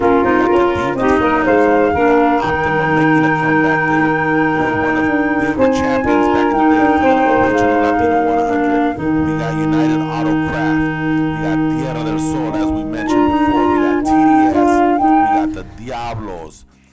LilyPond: <<
  \new Staff \with { instrumentName = "flute" } { \time 4/4 \tempo 4 = 124 ais'2 dis''4 f''4~ | f''4 g''2.~ | g''2.~ g''8 gis''8~ | gis''4. g''2 f''8~ |
f''2~ f''8 g''4.~ | g''1~ | g''2~ g''8. gis''16 ais''4~ | ais''8 gis''8 g''4 f''4 g''4 | }
  \new Staff \with { instrumentName = "saxophone" } { \time 4/4 f'2 g'8 ais'8 c''4 | ais'1~ | ais'2.~ ais'8 c''8~ | c''8 ais'2 c''4.~ |
c''8 ais'2.~ ais'8~ | ais'1~ | ais'1~ | ais'1 | }
  \new Staff \with { instrumentName = "clarinet" } { \time 4/4 cis'8 dis'8 f'4 dis'2 | d'4 dis'2.~ | dis'1~ | dis'8 f'4 dis'2~ dis'8~ |
dis'4. d'4 dis'4.~ | dis'1~ | dis'2. f'8 dis'8 | f'4 dis'4 f'4 dis'4 | }
  \new Staff \with { instrumentName = "tuba" } { \time 4/4 ais8 c'8 cis'4 c'8 ais8 gis4 | ais4 dis2.~ | dis4. dis'4 d'4 c'8~ | c'8 d'4 dis'8 d'8 c'8 ais8 gis8~ |
gis8 ais2 dis4.~ | dis1~ | dis4.~ dis16 dis'4~ dis'16 d'4~ | d'4 dis'4 d'4 dis'4 | }
>>